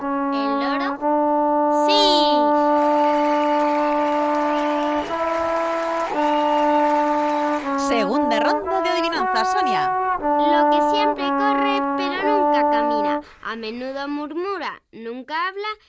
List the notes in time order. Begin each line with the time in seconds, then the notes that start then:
0.00 C#4
0.99 D4
5.08 E4
6.12 D4
7.62 C#4
8.11 D4
8.64 E4
9.17 F#4
10.19 D4
11.16 C#4
12.21 D4